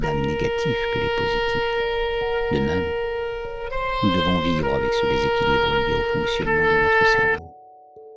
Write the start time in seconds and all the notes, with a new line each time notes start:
0.02 A#4
3.70 C5
4.62 A#4
6.45 A4